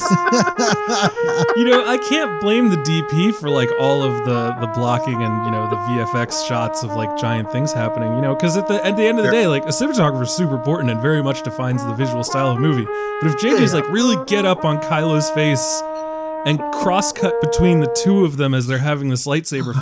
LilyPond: \new Staff \with { instrumentName = "trombone" } { \time 4/4 \tempo 4 = 105 f'4 gis'4 ais'4 gis'4~ | gis'2 ais'4 gis'8 fis'8 | e'8 dis'8 f'2 dis'4 | d'4 dis'2.~ |
dis'1~ | dis'8 cis'8 dis'8 f'8 g'8 gis'4.~ | gis'8 c'8 cis'8 dis'2~ dis'8~ | dis'4 d'4 ais2 | }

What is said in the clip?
You know, I can't blame the DP for like all of the the blocking and you know the VFX shots of like giant things happening. You know, because at the at the end of the day, like a cinematographer is super important and very much defines the visual style of a movie. But if JJ's Yeah. like really get up on Kylo's face and cross cut between the two of them as they're having this lightsaber uh-huh.